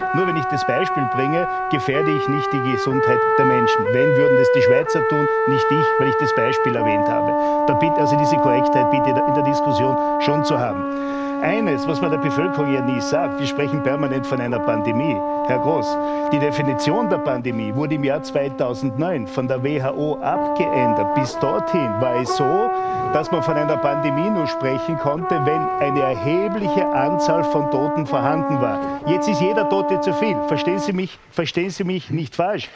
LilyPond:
\new Staff \with { instrumentName = "trombone" } { \time 4/4 \tempo 4 = 62 fis'2 g'4 a'4 | b'4 a'2 d'4~ | d'2. cis'4~ | cis'2. d'4~ |
d'2 c'2~ | c'4 d'4 e'4 fis'4 | e'2 fis'4 e'8 d'8~ | d'4 cis'4 d'2 | }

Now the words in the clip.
Nur wenn ich das Beispiel bringe, gefährde ich nicht die Gesundheit der Menschen. Wenn würden das die Schweizer tun, nicht ich, weil ich das Beispiel erwähnt habe. Da bitte, also diese Korrektheit bitte in der Diskussion schon zu haben. Eines, was man der Bevölkerung ja nie sagt, wir sprechen permanent von einer Pandemie. Herr Groß, die Definition der Pandemie wurde im Jahr 2009 von der WHO abgeändert. Bis dorthin war es so, dass man von einer Pandemie nur sprechen konnte, wenn eine erhebliche Anzahl von Toten vorhanden war. Jetzt ist jeder Tote zu viel. Verstehen Sie mich, verstehen Sie mich nicht falsch.